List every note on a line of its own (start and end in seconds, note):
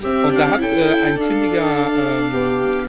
0.00 0.30 C4
0.00 0.60 C4
0.00 0.58 G4
0.00 0.32 E5
0.30 0.57 D4
0.30 0.61 F5
0.57 1.17 C#4
0.57 1.15 E4
0.57 2.31 A4
0.57 1.19 G5
1.15 2.87 D4
1.15 2.32 D4
1.15 2.87 F5
2.31 2.87 B3
2.31 2.87 G4